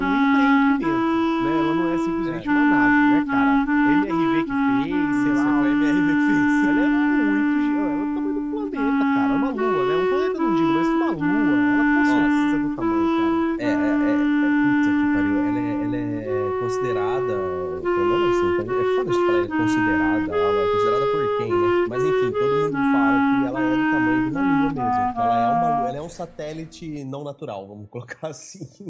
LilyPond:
\new Staff \with { instrumentName = "clarinet" } { \time 4/4 \tempo 4 = 74 cis'4 e'2 d'4 | cis'8 d'8 e'8 cis'8 d'2~ | d'2~ d'8. cis'4 fis'16~ | fis'8. e'4 d'2 e'16~ |
e'8. d'2.~ d'16 | fis'2 f'4 fis'8 f'8 | dis'4 gis'4. f'8 fis'8 gis'8 | cis'4 dis'4 cis'8 b8 ais4 | }